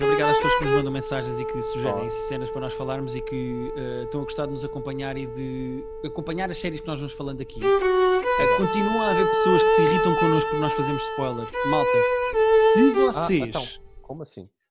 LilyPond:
\new Staff \with { instrumentName = "violin" } { \time 4/4 \tempo 4 = 146 gis'8 a'8 b'8 gis'8 a'2~ | a'1~ | a'1~ | a'1~ |
a'2~ a'8 g'8 fis'4 | b'4 a'2.~ | a'1 | b'2 a'4. g'8 | }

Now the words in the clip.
Obrigado às pessoas que nos mandam mensagens e que sugerem Oh. cenas para nós falarmos e que eh, estão a gostar de nos acompanhar e de acompanhar as séries que nós vamos falando aqui. Exato. continua a haver pessoas que se irritam connosco porque nós fazemos spoiler. Malta, se vocês Ah, então, como assim?